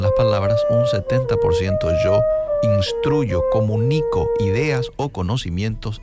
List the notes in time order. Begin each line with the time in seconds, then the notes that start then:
0.00 C5
0.40 D5
1.05 C5
1.24 A#4
1.65 D#5
2.47 D5
2.86 A#4
3.28 C5
3.70 A#4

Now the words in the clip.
las palabras, un 70% yo instruyo, comunico ideas o conocimientos